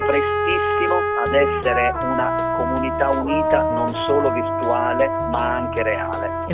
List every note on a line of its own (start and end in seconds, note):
0.00 1.63 G#4
1.63 1.94 F#4
1.94 3.25 E4
3.27 3.92 D#4
3.92 6.50 E4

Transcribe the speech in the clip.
prestissimo ad essere una comunità unita non solo virtuale ma anche reale. È